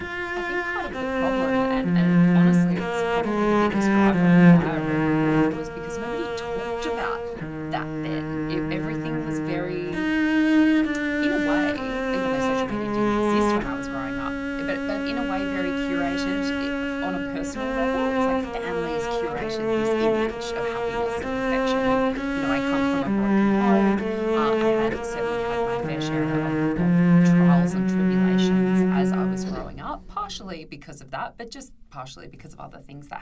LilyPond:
\new Staff \with { instrumentName = "cello" } { \time 4/4 \tempo 4 = 65 f'4 c'4 f4 ais8 gis8 | g8 f8 dis4 ais2 | dis2~ dis8. dis'4 d'16~ | d'8. c'4 gis4 cis'4~ cis'16~ |
cis'2. c'4 | ais4 a4 ais4 c'4 | cis'4 g4 a4 ais4 | dis4 f4 fis2 | }